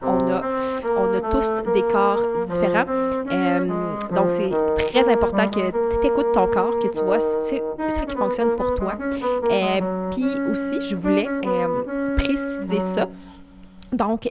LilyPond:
\new Staff \with { instrumentName = "bassoon" } { \time 4/4 \tempo 4 = 147 c4 c'4 ais4 a4 | ais2 f4 c'4 | cis'4 gis4 f4 dis4 | ais4 g8 gis8 ais2~ |
ais4 dis2 dis'8. cis'16 | b8 ais8 b8 gis8 cis'8 b8 ais8 gis8 | fis4 cis'2 d'8 cis'8 | b4 cis'2 fis4 | }